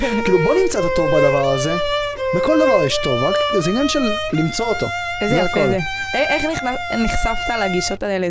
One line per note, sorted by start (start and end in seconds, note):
0.00 0.71 A#4
0.75 1.43 C5
1.43 2.15 D5
2.17 2.89 C5
2.89 3.59 D5
3.59 4.32 D#5
4.34 5.77 F5
5.77 6.49 G5
6.52 7.96 F5